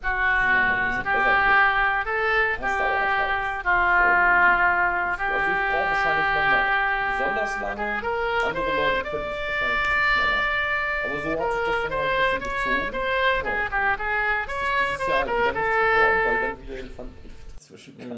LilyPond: \new Staff \with { instrumentName = "oboe" } { \time 4/4 \tempo 4 = 116 fis'2 g'2 | a'4 g'2 f'4~ | f'2 g'2~ | g'2. gis'8 ais'8~ |
ais'8 c''4 d''2~ d''8~ | d''2 ais'4 c''4 | cis''4 c''4 gis'8 g'8 gis'4 | cis''4 c''8 ais'8 a'2 | }